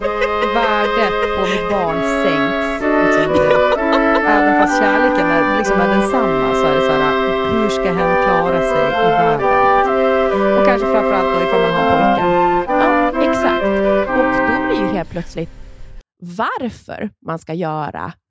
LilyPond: <<
  \new Staff \with { instrumentName = "flute" } { \time 4/4 \tempo 4 = 128 dis''1 | e''2 dis''4 d''4 | e''4 fis''4 g''2~ | g''4 e''2.~ |
e''4 g''4 e''4 f''4 | g''4 e''4 d''4 e''4~ | e''4 f''4 a''4 g''8 f''8 | e''4 d''4 c''2 | }
  \new Staff \with { instrumentName = "oboe" } { \time 4/4 c''1 | cis''2 a'4 b'4 | a'2 g'4 d''4 | b'4 c''2.~ |
c''4 d''4 c''2 | d''4 c''4 b'4 c''4~ | c''2. d''4 | c''4. b'8 g'2 | }
  \new Staff \with { instrumentName = "clarinet" } { \time 4/4 gis'1~ | gis'2 fis'2 | e'4 d'2. | g'1~ |
g'2. a'4 | g'1~ | g'4 c'4 f'4 d'4 | e'8 f'8 g'4 dis'2 | }
  \new Staff \with { instrumentName = "bassoon" } { \time 4/4 gis1 | cis'2 d'4 b4 | cis'4 d'4 b2 | g4 c'2.~ |
c'4 b4 c'8 b8 a4 | b4 c'4 g4 c'4~ | c'8 ais8 a8 g8 f4 b4 | c'4 g4 c2 | }
>>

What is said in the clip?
Värdet på mitt barn sänks. Liksom det. Även fast kärleken är, liksom är densamma så är det så här, hur ska hen klara sig i världen? Liksom. Och kanske framförallt då ifall man har en pojke. Ja, exakt. Och då blir ju helt plötsligt varför man ska göra,